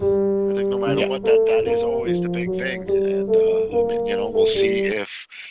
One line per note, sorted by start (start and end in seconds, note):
0.00 1.22 G3
1.23 1.64 A3
1.66 2.05 A#3
2.05 2.45 F3
2.45 2.87 F#3
2.87 3.27 G3
3.27 3.68 A3
3.72 4.33 A#3
4.33 4.53 A3
4.54 4.92 G3